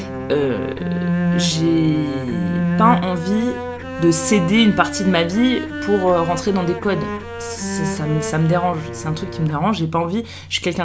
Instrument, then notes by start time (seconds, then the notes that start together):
cello
0.00 C3
0.79 F3
1.51 C3
2.30 F3
3.03 B3
3.82 C4
4.53 D4
5.33 D#4
5.69 D4
6.10 C4
6.45 A#3
6.84 G#3
7.20 A#3
7.59 G3
7.97 A3
8.35 A#3
8.72 A#2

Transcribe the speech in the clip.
euh, j'ai pas envie de céder une partie de ma vie pour rentrer dans des codes. Ça, me, dérange, c'est un truc qui me dérange, j'ai pas envie, je suis quelqu'un